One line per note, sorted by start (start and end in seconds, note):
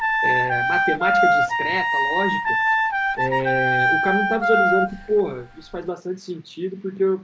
0.00 0.48 A5
0.48 0.97 G5
0.99 1.48 F5
1.48 2.44 A#5
2.44 2.90 A5
2.90 3.15 G5
3.16 3.28 A5
3.29 3.42 A#5
3.43 4.39 G5
4.39 4.88 F5